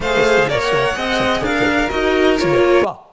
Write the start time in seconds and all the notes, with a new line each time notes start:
0.00 A3 G#4 C5 F5
0.48 A#3 A#4 C#5 D5
0.61 F#5
0.93 C4 G#4 D#5
1.41 D4 A#4 F5
1.89 D#4 F#4 D#5
2.38 A#3 F4 C#5